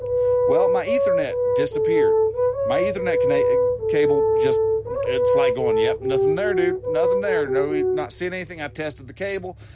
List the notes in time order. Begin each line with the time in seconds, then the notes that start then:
0.00 B4
0.84 C#5
1.28 B4
1.71 A4
2.33 B4
2.53 C#5
2.95 B4
3.79 A4
4.85 B4
4.95 C#5
5.04 B4
5.57 A4
6.00 G4
6.38 F#4
6.83 B4
7.24 A4
7.46 G4
7.66 F#4